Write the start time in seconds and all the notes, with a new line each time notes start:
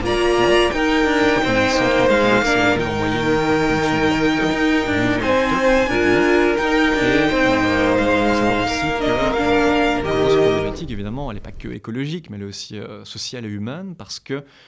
0.00 A#3 F4 D5 A#5
0.70 D#4 A#4 G5
1.05 D4
1.43 C4 C5
1.75 A#3
2.09 G#3 F5
2.42 A#3 D4 A#4
2.76 D#3 D#4 G5
4.52 D#4
4.86 D4
5.20 C4 C5 G#5
5.87 D4 F4 A#4
6.56 D#4 G5
6.94 D4
7.28 C4 C5
7.64 A#3
7.97 G#3 F5
8.65 A#3 A#4
8.99 D4 D#5
9.18 C4
9.32 D4 F5
10.03 D#3 G4 D#5